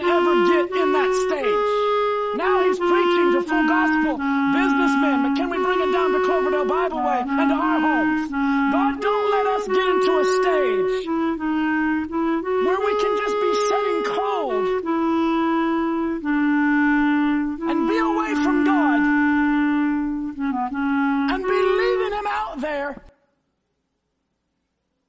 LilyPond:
\new Staff \with { instrumentName = "clarinet" } { \time 4/4 \tempo 4 = 87 f'4 fis'4 gis'4. fis'8 | f'4 dis'4 cis'2 | fis'2 b8 cis'8 dis'4 | cis'4 gis'4 fis'2 |
e'8 dis'4 e'8 fis'8 gis'4.~ | gis'4 fis'8 e'2 d'8~ | d'4. e'4 d'4.~ | d'4. cis'16 b16 cis'4 fis'4 | }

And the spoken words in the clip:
ever get in that stage. Now he's preaching to full gospel businessmen, but can we bring it down to Cloverdale Bible Way and to our homes? God, don't let us get into a stage where we can just be setting cold and be away from God and be leaving Him out there